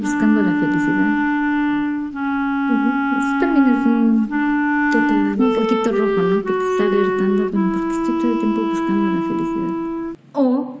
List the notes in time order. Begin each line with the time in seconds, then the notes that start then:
0.00 D4
2.12 C#4
4.28 D4
5.36 A4
5.90 G4
6.43 F#4
7.52 E4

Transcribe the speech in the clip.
buscando la felicidad. Eso también es un un poquito rojo, ¿no? Que te está alertando, bueno, porque estoy todo el tiempo buscando la felicidad. O